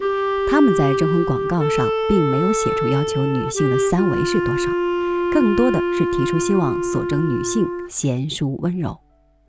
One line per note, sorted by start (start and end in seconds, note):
0.00 1.56 G4
1.57 3.54 A4
3.54 3.94 G4
3.94 7.89 F4